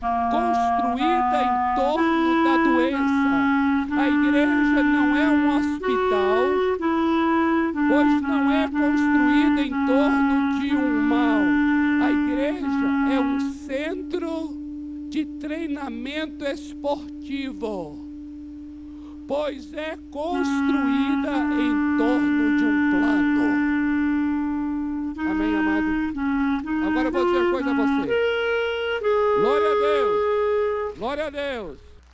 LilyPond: \new Staff \with { instrumentName = "clarinet" } { \time 4/4 \tempo 4 = 62 ais4 b4 e'4 cis'4 | d'2 fis'4 e'4 | d'8 cis'8 d'4 cis'4 d'4~ | d'4 cis'4 d'2~ |
d'1~ | d'4 cis'4 d'2~ | d'2 dis'4 cis'8 dis'8 | f'8 cis'8 ais'4 gis'2 | }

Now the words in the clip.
construída em torno da doença. A igreja não é um hospital, pois não é construída em torno de um mal. A igreja é um centro de treinamento esportivo, pois é construída em torno de um plano. Amém, amado? Agora eu vou dizer uma coisa a você. Glória a Deus. Glória a Deus.